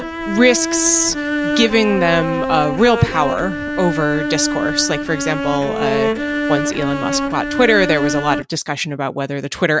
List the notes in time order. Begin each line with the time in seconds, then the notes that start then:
0.00 E4
1.12 D4
1.68 C4
2.79 A#3
3.10 C4
3.39 D4
5.06 C#4
5.63 A3
6.16 D4
6.76 C#4
7.31 D4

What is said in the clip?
risks giving them uh, real power over discourse. Like, for example, uh, once Elon Musk bought Twitter, there was a lot of discussion about whether the Twitter